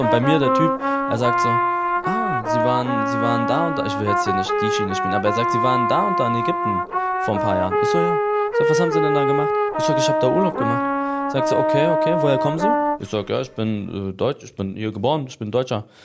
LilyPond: \new Staff \with { instrumentName = "trombone" } { \time 4/4 \tempo 4 = 148 dis'8 cis'8 c'4 cis'4 f'4~ | f'4 fis'4 dis'4 cis'4~ | cis'2 f'8 fis'8 gis'4 | fis'4 f'2.~ |
f'4 fis'4 dis'4 gis'4~ | gis'4 ais'4 gis'2 | dis'2 cis'2 | dis'2. d'4 | }